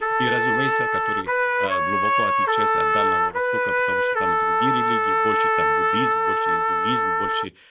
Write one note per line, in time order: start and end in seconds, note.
0.00 1.25 A4
1.26 1.67 B4
1.68 2.47 C#5
2.47 3.30 A4
3.33 4.15 B4
4.15 7.48 A4